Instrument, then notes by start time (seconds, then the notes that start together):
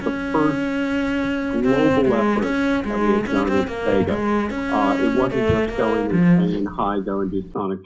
cello
0.00 C#4
1.64 C4
2.05 G#3
2.42 C#4
2.84 G#3
3.26 C#4
3.48 C4
3.67 A#3
4.09 G#3
4.50 C#4
5.30 A3
5.69 A#3
6.11 F3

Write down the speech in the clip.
the first global effort that we had done at Sega. Uh, it wasn't just going and saying, hi, go and do Sonic